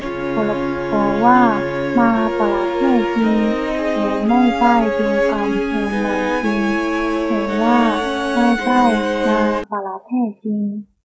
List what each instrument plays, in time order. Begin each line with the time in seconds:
0.00 cello C#3, viola C#4, violin F4 C#5
2.12 cello A#3, viola F4, violin A#4
3.19 cello C4, viola D#4, violin D#5
3.76 violin G#4
4.27 cello C#4, viola C#4, violin F5
4.80 violin C#5
5.37 violin G#5
5.91 cello B3, viola D#4
6.41 cello A3, viola E4, violin C#5
7.48 viola D#4, violin F#5
8.02 viola C#4
8.57 cello G#3, viola D#4, violin C5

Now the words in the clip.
บอกว่ามาประเทศจริงแต่ไม่ได้ดูกำแพงเมืองจริงแปลว่าไม่ได้มาประเทศจริง